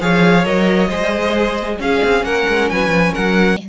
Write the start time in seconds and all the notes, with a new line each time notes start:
0.00 F3 G#4 C#5 F5
0.44 F#3 A#4 D#5
0.89 G#3 G#4 C5
1.78 C#4 G#4 F5
2.04 C4
2.23 A#3 A#4 F#5
2.48 G#3
2.69 F#3 B4 G#5
2.89 F3
3.12 F#3 A#4 F#5